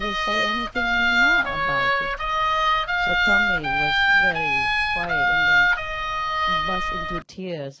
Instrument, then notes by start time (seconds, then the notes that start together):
oboe
0.00 D#5
0.74 F5
1.45 C#5
2.18 D#5
2.87 F5
3.63 G5
4.34 G#5
5.08 F5
5.76 D#5